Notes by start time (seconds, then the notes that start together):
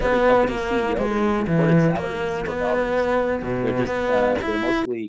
0.00 B3
0.48 A#3
0.97 G#3
1.47 E3
1.96 A#3
2.46 B3
3.42 B2
3.86 B3
4.41 E4